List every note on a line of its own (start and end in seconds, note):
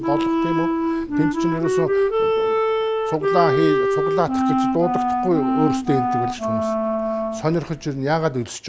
0.00 1.06 E4
1.06 1.33 D4
1.33 1.59 E4
1.61 1.86 F#4
1.86 2.10 G4
2.10 3.16 A4
3.20 4.25 G4
4.25 4.77 C4
4.77 5.29 B3
5.29 5.82 C4
5.82 6.35 B3
6.37 7.44 A3